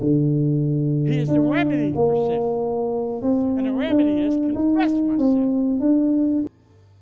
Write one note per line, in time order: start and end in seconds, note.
0.00 1.27 D3
1.27 1.91 D4
1.95 3.22 A#3
3.22 3.86 C4
3.89 4.53 D4
4.54 5.18 D#4
5.18 5.79 C4
5.79 6.44 D4